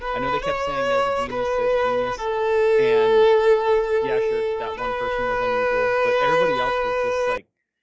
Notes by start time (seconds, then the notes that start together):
0.00 B4
0.42 C#5
1.30 B4
2.17 A4
4.77 B4